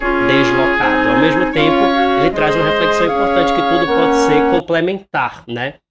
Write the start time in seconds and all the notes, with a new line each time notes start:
0.00 C#4 F4 G#4 C#5
0.77 C4 D#4 G#5
1.51 C#4 F4 C#5 F5
1.94 F#4
2.31 G#3 G#4 C5 D#5
3.06 C#4 C#5 F5
3.84 A#3 C#4 F#5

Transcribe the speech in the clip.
deslocado. Ao mesmo tempo, ele traz uma reflexão importante que tudo pode ser complementar, né?